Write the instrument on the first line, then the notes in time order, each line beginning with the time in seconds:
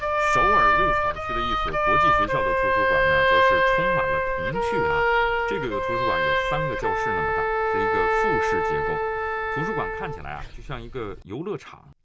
oboe
0.00 D5
1.15 D#5
1.72 D5
2.27 C5
4.53 A#4
5.70 C5
6.82 A4